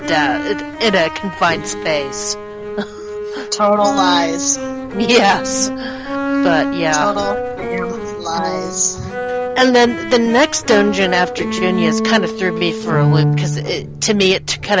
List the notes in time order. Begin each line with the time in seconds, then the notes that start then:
0.00 D4
0.73 D#4
1.51 G#3
3.79 C#4
4.53 C4
4.91 A#3
5.31 C4
6.04 C#4
7.20 B3
7.60 A#3
7.97 G#3
8.35 F#3
9.09 B3
9.87 E4
10.26 D#4
10.64 C#4
11.00 B3
11.40 A3
12.90 D3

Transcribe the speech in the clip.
da- in a confined space. Total lies. Yes, but yeah. Total damn lies. And then the next dungeon after Junya's kind of threw me for a loop because it, to me it kind